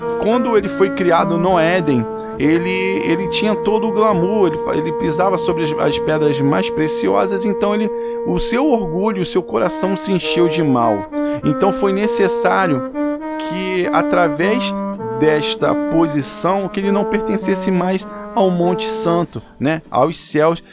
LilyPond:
\new Staff \with { instrumentName = "bassoon" } { \time 4/4 \tempo 4 = 100 ais8 c'8 cis'4 g8 a4. | ais1~ | ais1~ | ais1 |
dis'4 dis4 dis'8 d'8 c'4 | ais4 c'8 d'8 dis'4 d'4 | g4 a4 d'4 gis4 | a4 fis4 gis4 a4 | }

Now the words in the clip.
quando ele foi criado no Éden, ele, ele tinha todo o glamour, ele, ele pisava sobre as, as, pedras mais preciosas, então ele, o seu orgulho, o seu coração se encheu de mal. Então foi necessário que, através desta posição, que ele não pertencesse mais ao Monte Santo, né, aos céus,